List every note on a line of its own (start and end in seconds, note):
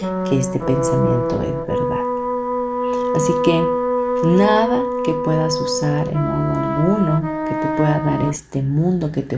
0.00 0.56 F#3
0.58 1.66 E3
1.66 6.11 B3
6.13 7.21 E4
7.21 8.32 D#4